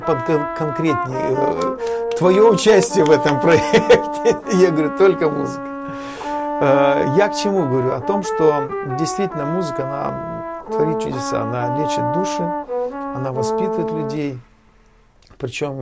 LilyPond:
\new Staff \with { instrumentName = "trombone" } { \time 4/4 \tempo 4 = 135 e'2 f'8 dis'8 d'8 c'8 | ais4 c'4 ais8 d'4.~ | d'2 cis'2~ | cis'2 d'2~ |
d'4 e'4 d'8 a'4 g'8 | fis'4 e'2. | a4 cis'4 d'2~ | d'8 b8 cis'4 a2 | }